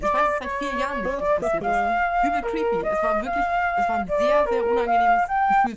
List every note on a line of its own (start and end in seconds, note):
0.01 0.42 D5
0.42 1.19 C#5
1.19 1.39 D5
1.41 1.61 E5
1.62 2.42 F5
2.42 2.82 A#4
2.82 3.23 D#5
3.25 4.06 F5
4.08 4.46 D5
4.46 4.86 A#4
4.86 5.27 F5
5.28 5.67 G5